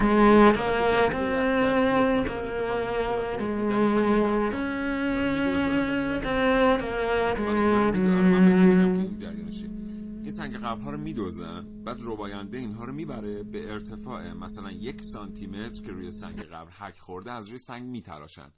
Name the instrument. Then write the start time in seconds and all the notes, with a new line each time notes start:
cello
0.00 G#3
0.55 A#3
1.12 C4
2.26 A#3
3.38 G#3
4.52 C#4
6.24 C4
6.79 A#3
7.36 G#3
7.93 F#3
9.03 G#3